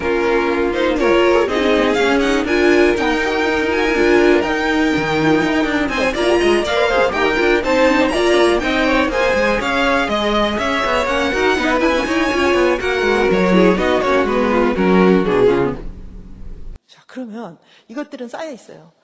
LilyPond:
<<
  \new Staff \with { instrumentName = "violin" } { \time 4/4 \tempo 4 = 122 ais'4. c''8 cis''4 dis''4 | f''8 fis''8 gis''4 g''4. gis''8~ | gis''4 g''2. | gis''8 ais''4 f''4 g''4 a''8~ |
a''8 ais''4 g''4 gis''4 f''8~ | f''8 dis''4 e''4 fis''4. | gis''2 fis''4 cis''4 | dis''8 cis''8 b'4 ais'4 gis'4 | }
  \new Staff \with { instrumentName = "violin" } { \time 4/4 f'2 ais'4 gis'4~ | gis'4 ais'2.~ | ais'1 | c''8 d''8 dis''8 d''8 c''8 ais'4 c''8~ |
c''8 d''4 dis''8 cis''8 c''4 cis''8~ | cis''8 dis''4 cis''4. ais'8 b'8~ | b'8 cis''4. ais'4. gis'8 | fis'4. f'8 fis'4. f'8 | }
  \new Staff \with { instrumentName = "viola" } { \time 4/4 cis'4. dis'8 f'4 dis'4 | cis'8 dis'8 f'4 dis'2 | f'4 dis'2.~ | dis'8 f'4 ais'8 gis'8 g'8 f'8 dis'8~ |
dis'8 f'4 dis'4 gis'4.~ | gis'2~ gis'8 cis'8 fis'8 dis'8 | e'16 cis'16 e'8 f'4 fis'4. e'8 | dis'8 cis'8 b4 cis'4 d'8 cis'16 b16 | }
  \new Staff \with { instrumentName = "cello" } { \time 4/4 ais2. c'4 | cis'4 d'4 dis'2 | d'4 dis'4 dis4 dis'8 d'8 | c'8 ais8 gis8 ais4 dis'8 d'8 c'8~ |
c'8 ais4 c'4 ais8 gis8 cis'8~ | cis'8 gis4 cis'8 b8 ais8 dis'8 b8 | e'8 dis'8 cis'8 b8 ais8 gis8 fis4 | b8 ais8 gis4 fis4 b,8 cis8 | }
>>